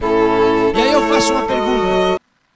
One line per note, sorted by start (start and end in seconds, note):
0.00 0.73 A2
0.00 0.74 C#4
0.00 0.72 E4
0.00 0.74 A4
0.72 1.46 A3
0.72 1.47 E4
0.72 2.17 A4
0.72 1.47 C#5
1.48 1.81 G#3
1.48 2.17 F#4
1.48 2.17 D#5
1.81 2.17 F#3